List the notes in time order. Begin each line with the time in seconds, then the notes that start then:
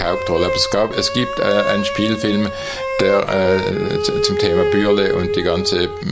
0.03 C5
0.90 C#5
2.76 C5
3.27 A#4
3.73 G#4